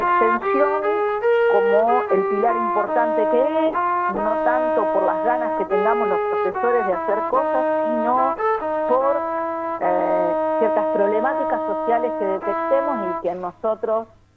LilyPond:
\new Staff \with { instrumentName = "trombone" } { \time 4/4 \tempo 4 = 145 f'4 g'4 gis'4 ais'4~ | ais'8 gis'8 g'4 f'4 dis'4~ | dis'4 f'4 dis'2~ | dis'4.~ dis'16 gis'2 fis'16~ |
fis'8. e'4 dis'2 e'16~ | e'16 a'8 dis'4 e'2 dis'16~ | dis'1~ | dis'2 e'2 | }